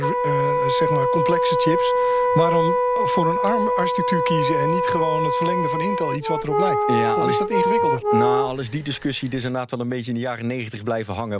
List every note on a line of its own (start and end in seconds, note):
0.00 6.19 B4
6.19 6.45 A4
6.46 7.48 G#4
7.48 7.99 A#4
8.00 8.51 G#4